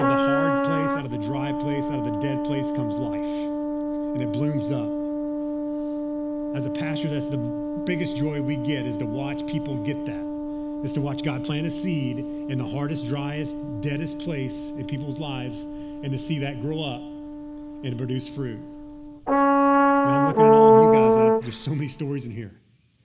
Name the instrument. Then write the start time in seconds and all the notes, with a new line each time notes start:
trombone
0.00 C#4
1.03 D4
19.28 C#4
20.34 A3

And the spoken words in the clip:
of the hard place, out of the dry place, out of the dead place comes life, and it blooms up. As a pastor, that's the biggest joy we get is to watch people get that. Is to watch God plant a seed in the hardest, driest, deadest place in people's lives and to see that grow up and produce fruit. I mean, I'm looking at all of you guys, and there's so many stories in here